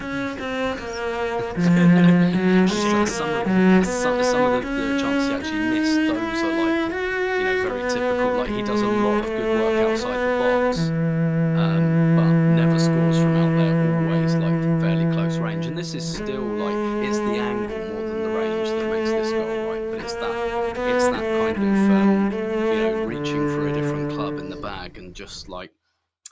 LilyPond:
\new Staff \with { instrumentName = "cello" } { \time 4/4 \tempo 4 = 78 cis'8 c'8 ais4 f4 fis8 gis8 | ais8 fis8 b4 cis'4 dis'4 | e'4 fis'4 b4 gis4 | a4 b4 e2~ |
e1~ | e4 gis2 a4~ | a2 ais4 b8 a8 | g4 a4 d2 | }